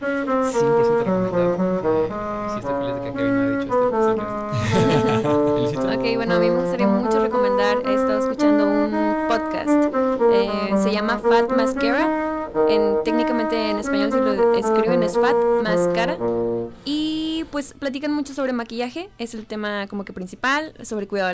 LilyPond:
\new Staff \with { instrumentName = "bassoon" } { \time 4/4 \tempo 4 = 115 cis'8 c'8 ais4 fis8 f8 fis8 dis8 | gis4 cis4 cis'4 b8 a8 | gis4 a4 d4 c4 | f4 g8 a8 b4 c'4 |
d'4 dis'4. d'8 c'8 ais8 | gis8 g8 gis8 ais8 c'8 cis'8 dis'4 | dis4 dis'4. cis'8 c'8 ais8 | a8 f8 ais4 f4 ais,4 | }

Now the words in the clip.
100% recomendado. eh, y sí estoy feliz de que Kevin no haya dicho este, porque es el que va a decir. Ok, bueno, a mí me gustaría mucho recomendar, he estado escuchando un podcast, eh, se llama Fat Mascara, en, técnicamente en español si lo escriben es Fat Mascara, y pues platican mucho sobre maquillaje, es el tema como que principal, sobre cuidado de